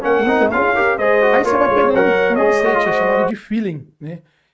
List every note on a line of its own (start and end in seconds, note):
0.00 0.26 A#3
0.00 0.24 C#4
0.00 0.53 A#4
0.00 0.50 F#5
0.26 0.49 C4
0.26 0.51 D#4
0.51 0.97 C#4
0.51 0.75 F4
0.51 0.74 G#4
0.51 0.97 F5
0.74 0.98 G4
0.74 0.97 A#4
0.97 1.43 G#3
0.97 1.21 G#4
0.97 1.44 C5
0.97 1.45 D#5
1.21 1.44 F#4
1.43 1.67 A#3
1.43 1.91 F4
1.43 2.86 C#5
1.43 1.92 C#5
1.69 1.93 G#3
1.94 2.38 F#3
1.94 2.37 A#4
1.94 2.35 F#5
2.35 3.31 G#3
2.35 2.61 G#4
2.35 3.29 D#5
2.64 2.74 F#4
2.74 2.85 F4
2.85 3.31 F#4
2.85 3.31 C5